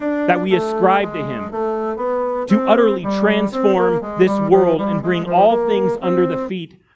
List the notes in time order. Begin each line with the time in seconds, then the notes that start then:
0.00 D4
0.50 A3
1.01 G#3
1.51 A3
1.96 B3
2.48 C4
3.02 G3
3.51 C4
3.76 A#3
4.01 G#3
4.25 G3
4.51 F3
4.77 G3
5.02 G#3
5.25 F3
5.47 A#3
6.01 C4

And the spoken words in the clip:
that we ascribe to him to utterly transform this world and bring all things under the feet